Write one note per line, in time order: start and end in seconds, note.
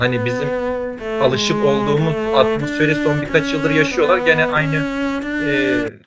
0.00 0.98 B3
0.99 1.31 A3
1.31 1.97 G#3
1.98 2.60 A3
2.60 3.25 D4
3.28 3.90 C#4
3.90 4.56 B3
4.58 5.22 C#4
5.22 5.87 D4